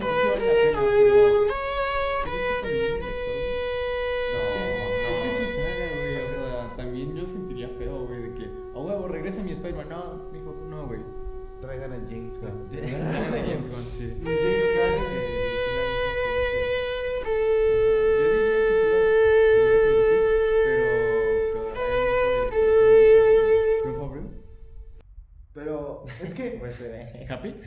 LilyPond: \new Staff \with { instrumentName = "viola" } { \time 4/4 \tempo 4 = 80 b'8 ais'8 gis'4 cis''4 b'8 ais'8 | b'1~ | b'4 fis'2.~ | fis'1~ |
fis'2. ais'4 | b'2. a'4~ | a'1~ | a'4 b'4 a'2 | }